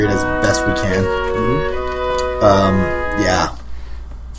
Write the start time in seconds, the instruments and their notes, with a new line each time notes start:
0.00 bassoon B3, clarinet D#4, oboe F#4, flute D#5
0.43 clarinet E4
0.86 bassoon A#3, clarinet F#4, oboe A#4, flute C#5
1.33 oboe C#5
1.70 bassoon B3, oboe B4, flute D#5
2.40 oboe A#4
2.61 clarinet F4, oboe G#4
3.05 clarinet D#4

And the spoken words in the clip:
it as best we can. Um, yeah,